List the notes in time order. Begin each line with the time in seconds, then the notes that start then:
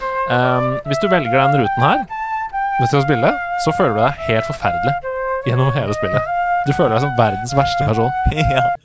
0.00 C5
0.41 D5
0.84 E5
1.24 F5
1.63 G5
2.09 A5
2.51 G5
2.93 F5
4.16 E5
4.60 F5
5.02 C5
5.42 C#5
5.84 D#5
6.26 F5
6.64 F#5
7.48 F5
7.91 F#5
8.35 F5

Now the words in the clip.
Um, hvis du velger den ruten her hvis du skal spille, så føler du deg helt forferdelig gjennom hele spillet. Du føler deg som verdens verste person. ja.